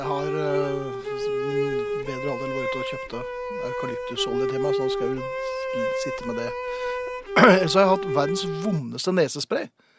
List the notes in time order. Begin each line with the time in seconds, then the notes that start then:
0.01 G4
1.03 G#4
2.05 C5
3.11 B4
4.14 G4
5.17 C5
6.19 B4
7.26 G4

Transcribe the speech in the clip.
Jeg har eh, Min bedre halvdel var ute og kjøpte eukalyptusolje til meg, så nå skal jeg jo sitte med det. Ellers har jeg hatt verdens vondeste nesespray.